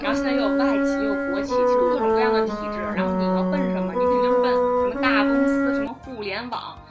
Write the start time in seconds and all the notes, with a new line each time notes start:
0.00 C#4
1.48 B3
1.97 A3
2.46 G#3
2.95 F#3
3.92 B3
4.93 C#4